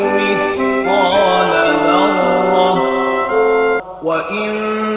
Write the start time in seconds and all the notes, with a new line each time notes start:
0.00 B3 D4 G4 D5
0.55 C4 E5
0.83 D4 F5
1.10 C#4 E4 A4 G5
1.64 D4 F5
2.20 B3 G4
2.73 C4 E5
3.28 A3 A4 F5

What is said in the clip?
مثقال ذرة وإن